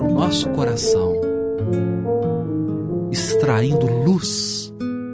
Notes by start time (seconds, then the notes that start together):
0.00 D4
0.43 C4
0.59 A#3
0.82 A3
1.65 F3
2.04 A#3
2.45 D#3
2.88 F3
3.28 A3
3.70 A#3